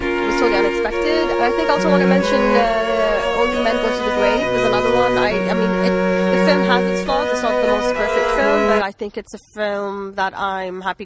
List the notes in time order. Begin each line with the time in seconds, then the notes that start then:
0.00 A#3 C#4 F4 A#4
0.90 F4 A#4 C#5
1.77 F#3 F#4
2.21 G#3 B4
2.63 A#3 C#5
3.52 B3 D#5
3.98 B4
4.17 A#4
4.40 B2 B4
5.29 F#3 A#4 C#5
7.05 B3 B4 D#5
7.94 A#3 G#4 E5
8.39 G#3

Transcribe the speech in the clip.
Was totally unexpected, but I think I also want to mention uh, "Only Men Go to the Grave" was another one. I, I mean, it the film has its flaws. It's not the most perfect film, but I think it's a film that I'm happy